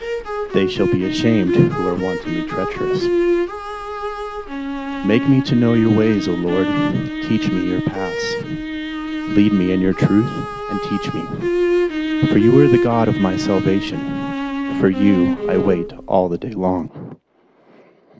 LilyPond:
\new Staff \with { instrumentName = "viola" } { \time 4/4 \tempo 4 = 121 ais'8 gis'8 fis'8 f'8 dis'4 f'8 gis'8 | ais'8 dis'8 gis'8 fis'8 f'4 gis'4~ | gis'4 cis'2 dis'4~ | dis'4 d'4 dis'2 |
ais'4 dis'2. | gis'2. f'4 | dis'4 f'4 dis'2 | cis'2 c'4 gis4 | }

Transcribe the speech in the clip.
They shall be ashamed who are wantonly treacherous. Make me to know your ways, O Lord. Teach me your paths. Lead me in your truth and teach me. For you are the God of my salvation. For you I wait all the day long.